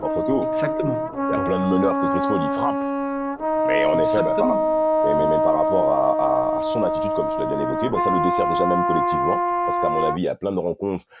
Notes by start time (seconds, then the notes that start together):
0.00 D#4
1.13 C#4
3.39 D#4
7.93 F4